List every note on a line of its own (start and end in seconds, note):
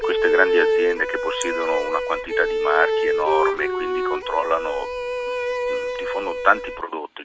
0.00 0.96 A4
0.96 2.25 B4
2.28 3.25 A4
3.25 3.57 G4
3.58 4.21 F#4
4.21 6.79 B4